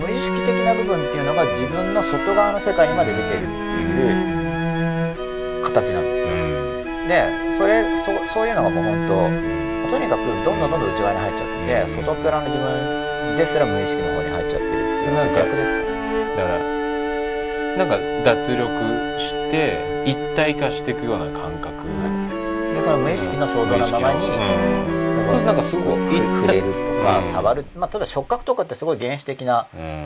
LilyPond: <<
  \new Staff \with { instrumentName = "violin" } { \time 4/4 \tempo 4 = 70 cis''4 d''4 e''4 fis''4 | gis''2 dis''2 | gis''2. a''4~ | a''2 fis''2~ |
fis''4 a''4 g''8 fis''4.~ | fis''1~ | fis''2 cis''4 fis''4 | d''4 cis''4 ais'4 b'4 | }
  \new Staff \with { instrumentName = "violin" } { \time 4/4 ais'4 b'4. ais'8 b'4~ | b'1~ | b'2. cis''4~ | cis''2 a'2~ |
a'1~ | a'1~ | a'2~ a'8 g'8 fis'4~ | fis'8 b'8 g'4 fis'2 | }
  \new Staff \with { instrumentName = "viola" } { \time 4/4 fis'2 e'4 dis'4 | e'2 fis'2 | e'1~ | e'2 d'2~ |
d'4 e'8 d'8 e'8 cis'8 d'4~ | d'1~ | d'2 e'4 cis'4 | d'8 b8 e'8 d'8 cis'4 d'4 | }
  \new Staff \with { instrumentName = "cello" } { \time 4/4 fis4 b4 cis'4 b8 a8 | gis8 fis8 e4 b2 | e'2 e4 a4~ | a2 d2~ |
d4 cis'4. a8 d'4~ | d'4 d2.~ | d4. g8 a4 ais4 | b8 g8 e4 fis4 b,4 | }
>>